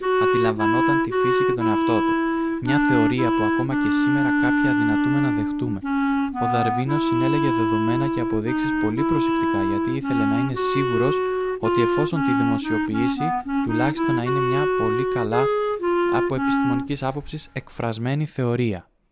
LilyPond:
\new Staff \with { instrumentName = "clarinet" } { \time 4/4 \tempo 4 = 114 fis'4 e'4 fis'4 e'4~ | e'4 d'4 e'4 d'4~ | d'2. cis'4 | b4 e'2. |
dis'4 e'2 cis'4 | fis'2 f'4 cis'4 | dis'8 cis'8 b8 cis'8 dis'8 e'8 fis'4~ | fis'4 gis'4 f'4 cis'4 | }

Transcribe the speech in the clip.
αντιλαμβανόταν τη φύση και τον εαυτό του. Μια θεωρία που ακόμα και σήμερα κάποιοι αδυνατούμε να δεχτούμε. Ο Δαρβίνος συνέλεγε δεδομένα και αποδείξεις πολύ προσεκτικά γιατί ήθελε να είναι σίγουρος ότι εφόσον τη δημοσιοποιήσει, τουλάχιστον να είναι μια πολύ καλά από επιστημονικής άποψης εκφρασμένη θεωρία.